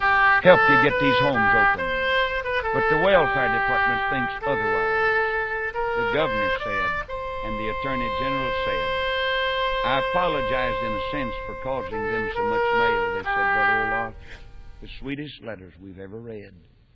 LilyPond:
\new Staff \with { instrumentName = "oboe" } { \time 4/4 \tempo 4 = 136 g'4 a'4 b'4 g'4 | c''4. b'8 a'4 g'4~ | g'2 a'2~ | a'4 ais'4 c''4 d''4 |
c''1~ | c''1~ | c''2. a'4 | ais'2 g'2 | }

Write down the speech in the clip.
help you get these homes open. But the welfare department thinks otherwise. The governor said, and the Attorney General said, I apologized in a sense for causing them so much mail. They said, Brother Roloff, the sweetest letters we've ever read.